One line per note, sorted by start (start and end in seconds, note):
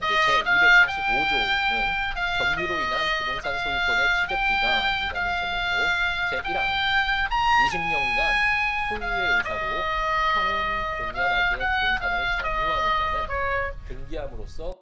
0.01 0.44 D#5
0.45 0.87 F5
0.87 2.15 G5
2.15 2.56 F5
2.56 3.42 D#5
3.43 4.28 F5
4.28 5.13 G5
5.14 6.42 F5
6.43 7.29 G5
7.30 7.71 A#5
7.71 9.00 G#5
9.00 9.43 F5
9.44 11.14 D#5
11.14 11.56 F5
11.59 12.00 F#5
12.00 12.43 F5
12.43 13.28 D#5
13.28 13.71 C#5